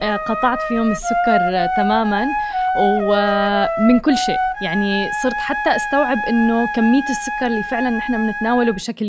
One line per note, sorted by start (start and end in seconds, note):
0.00 1.01 D#5
1.01 1.50 F5
1.50 2.00 F#5
2.01 2.51 G#5
2.51 2.99 F#5
2.99 3.49 D#5
3.50 4.00 E5
4.06 4.53 F#5
4.53 8.81 G#5